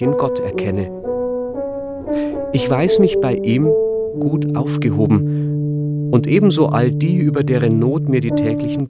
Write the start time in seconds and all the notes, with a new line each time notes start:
0.01 B3
0.52 F#3
1.03 B3
1.54 C#4
2.06 D4
2.33 C#4
2.56 B3
2.86 A3
3.10 G3
3.62 A3
4.13 D3
8.29 D4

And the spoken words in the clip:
in Gott erkenne. Ich weiß mich bei ihm gut aufgehoben und ebenso all die, über deren Not mir die täglichen